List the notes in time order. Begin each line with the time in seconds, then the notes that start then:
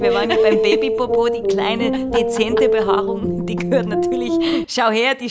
0.00 A#3
0.31 A3
1.08 A#3
1.42 G3
1.79 C4
2.11 A#3
2.50 A3
2.85 G3
3.22 F3
3.92 F4
4.27 E4